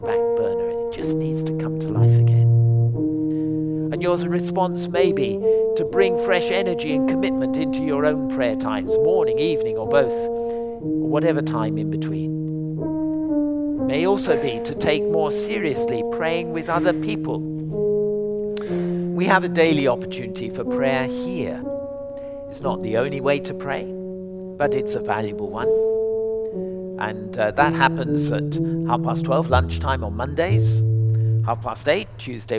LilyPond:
\new Staff \with { instrumentName = "tuba" } { \time 4/4 \tempo 4 = 61 ais4 dis4 ais,4 dis4 | f4 g8 a8 ais4 c'4~ | c'4 a4 ais4 dis4~ | dis4 dis'8 d'8 c'8 ais8 gis4 |
ais4 dis4 gis4 f4 | fis4 b4 cis'4 fis4~ | fis4 gis4 a4 fis4 | e8 d8 e4 e,4 a,4 | }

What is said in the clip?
back burner. It just needs to come to life again. And your response may be to bring fresh energy and commitment into your own prayer times, morning, evening, or both, or whatever time in between. It may also be to take more seriously praying with other people we have a daily opportunity for prayer here. It's not the only way to pray, but it's a valuable one. And uh, that happens at half past 12, lunchtime on Mondays, half past 8, Tuesday,